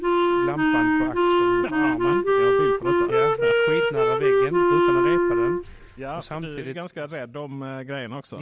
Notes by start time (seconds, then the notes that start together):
0.00 F4
0.53 D#4
1.12 F4
1.68 D#4
1.96 F4
2.23 G4
2.82 F4
3.08 A4
3.38 A#4
3.93 A4
4.20 G4
4.50 F4